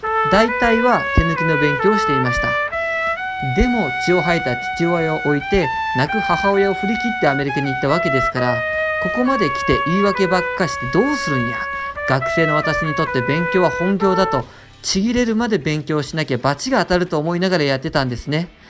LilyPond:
\new Staff \with { instrumentName = "trumpet" } { \time 4/4 \tempo 4 = 133 a'4 b'4 cis''4 b'4 | a'4 d''4 e''4 fis''4~ | fis''1 | g''8 a''4 g''4 fis''4.~ |
fis''8 gis''8 fis''8 e''4 dis''4.~ | dis''8 cis''2 b'4 cis''8~ | cis''2~ cis''8 d''8 e''4 | d''8 cis''8 b'2 a'4 | }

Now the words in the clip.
大体は手抜きの勉強をしていました。でも血を吐いた父親を置いて泣く母親を振り切ってアメリカに行ったわけですからここまで来て言い訳ばっかしてどうするんや学生の私にとって勉強は本業だとちぎれるまで勉強しなきゃ罰が当たると思いながらやってたんですね。